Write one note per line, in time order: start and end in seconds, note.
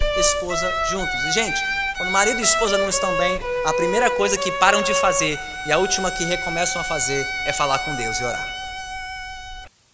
0.00 0.45 D5
0.49 0.98 E5
0.98 1.46 F#5
1.46 1.94 G5
1.94 2.41 F#5
2.41 2.65 E5
2.65 2.90 D5
2.90 3.39 C#5
3.40 4.35 B4
4.35 5.30 C#5
5.30 9.65 F#5